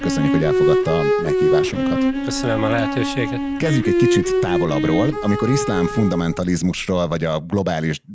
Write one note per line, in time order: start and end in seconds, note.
0.00 0.41 C#4
0.41 0.84 F#4
0.85 1.25 G#4
1.25 1.68 F#4
1.74 2.12 C4
2.12 3.61 C#4
3.61 3.83 D#4
3.83 4.23 F4
4.23 4.45 F#4
4.47 4.68 F4
4.69 5.11 D#4
5.12 6.39 G#4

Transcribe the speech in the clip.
köszönjük, hogy elfogadta a meghívásunkat. Köszönöm a lehetőséget. Kezdjük egy kicsit távolabbról. Amikor iszlám fundamentalizmusról, vagy a globális